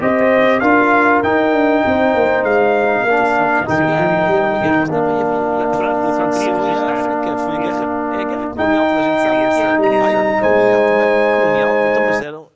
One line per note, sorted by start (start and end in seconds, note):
0.00 0.61 C4
0.00 0.62 G4
0.00 0.60 C5
0.00 0.59 D#5
0.59 1.22 D4
0.59 1.24 F4
0.59 1.83 A#4
0.59 1.21 F5
1.23 1.53 D#4
1.23 3.07 D#4
1.23 2.44 G5
1.53 1.83 D4
1.85 2.14 C4
1.85 3.05 C5
2.14 2.43 A#3
2.43 3.03 G#3
2.43 3.66 F5
3.03 3.64 A#3
3.03 3.65 D4
3.03 10.40 A#4
3.65 3.98 D#3
3.65 4.87 D#4
3.65 4.91 G5
3.98 4.27 F3
4.27 4.58 G3
4.61 4.89 D#3
4.89 8.57 A#3
4.89 8.55 D4
4.89 8.57 F5
8.55 12.22 D#4
8.55 9.77 D#4
8.55 9.79 G5
9.77 10.38 G3
9.77 10.42 A#5
10.40 12.22 G#3
10.40 12.22 C5
10.40 12.22 G#5